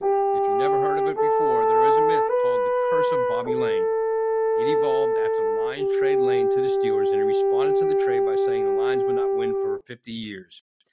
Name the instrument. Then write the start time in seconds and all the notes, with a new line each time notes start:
horn
0.01 G4
1.15 A4
2.29 B4
3.46 A4
5.76 G4